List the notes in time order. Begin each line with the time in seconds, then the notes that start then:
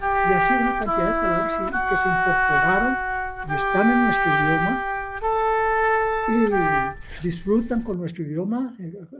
0.00 G4
0.85 E4
1.71 F#4
3.48 G4
5.21 A4
6.50 G4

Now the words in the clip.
y así una cantidad de palabras que se incorporaron y están en nuestro idioma y disfrutan con nuestro idioma, eh,